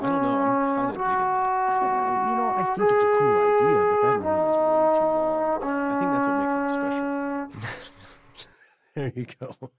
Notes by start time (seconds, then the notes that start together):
0.00 C#4
0.94 F#4
2.79 G#4
4.20 D#4
5.62 C#4